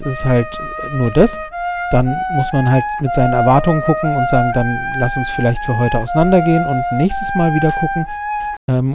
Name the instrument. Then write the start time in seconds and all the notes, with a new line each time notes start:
flute
0.01 D#5
1.51 F5
2.03 F#5
2.50 G#5
3.05 F5
3.53 D#5
4.03 F5
4.52 G5
5.53 G#5
6.06 F5
7.08 G5
8.05 G#5